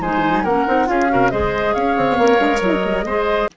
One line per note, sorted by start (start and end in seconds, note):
0.00 0.43 G#3
0.00 0.45 D#4
0.00 0.43 C5
0.00 0.45 G#5
0.43 0.65 A#3
0.43 0.66 C#4
0.43 0.86 A#4
0.43 0.88 F#5
0.66 0.88 C4
0.66 0.85 D#4
0.85 1.32 C#4
0.85 1.07 F4
0.85 1.11 G#4
0.85 1.30 F5
1.09 1.30 F#4
1.09 1.31 A#4
1.30 1.75 G#3
1.30 2.17 G#4
1.30 1.74 C5
1.30 1.73 D#5
1.73 1.96 C#4
1.73 3.04 C#5
1.73 2.60 F5
1.96 2.18 C4
2.18 2.39 A#3
2.18 3.06 A#4
2.39 2.60 G#3
2.60 3.04 F#3
2.60 3.48 D#5
3.05 3.48 G#3
3.05 3.48 G#4
3.05 3.48 C5